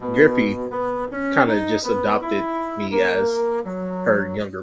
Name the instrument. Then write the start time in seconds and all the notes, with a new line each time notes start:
bassoon
0.00 B2
0.70 B3
1.11 C#4
1.46 D#4
1.83 B3
2.21 E4
2.90 A#3
3.64 F#3